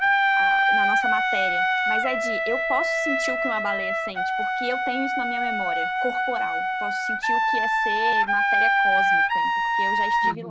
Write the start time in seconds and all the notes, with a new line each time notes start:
0.00 G5
1.02 F#5
2.04 E5
4.15 F#5
7.22 A5
8.27 G5
9.29 A#5